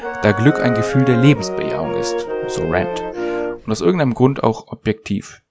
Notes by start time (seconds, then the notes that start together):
0.00 A#3 A#4 C#5 F#5
0.45 C4 G#4 D#5
0.86 C#4 C#5 F5
1.13 C5
1.34 F#3 F#4 A#4 D#5
1.59 G#3
1.79 A#3 F4 C#5
2.25 D#3 F#4 C5
2.69 F3 F4 A4
2.91 D#4
3.12 A#2 D4 F4 A#4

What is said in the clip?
Da Glück ein Gefühl der Lebensbejahung ist, so Rand. Und aus irgendeinem Grund auch objektiv.